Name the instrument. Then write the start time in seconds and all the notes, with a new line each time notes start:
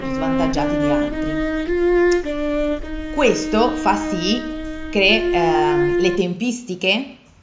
viola
0.00 C4
0.55 D4
1.11 D#4
1.66 F4
2.23 D4
2.83 D#4
5.07 F4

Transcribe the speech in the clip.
più svantaggiati di altri. Questo fa sì che eh, le tempistiche